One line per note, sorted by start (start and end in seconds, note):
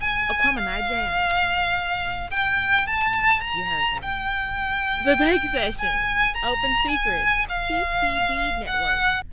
0.00 0.57 G#5
0.57 2.30 F5
2.30 2.87 G5
2.87 3.40 A5
3.40 3.98 A#5
4.02 5.75 G5
5.78 6.34 G#5
6.34 6.88 A#5
6.88 7.45 G#5
7.48 8.64 F5
8.66 9.22 F#5